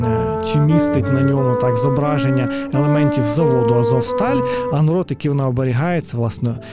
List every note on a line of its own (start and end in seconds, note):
0.00 0.67 A3
0.67 1.00 D4
1.00 1.34 C#4
1.34 2.00 B3
2.00 2.68 C#4
2.72 3.37 D4
3.37 4.05 A#3
4.05 4.73 B3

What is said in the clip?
чи містить на ньому так зображення елементів заводу Азовсталь, а народ, який вона оберігає, це власне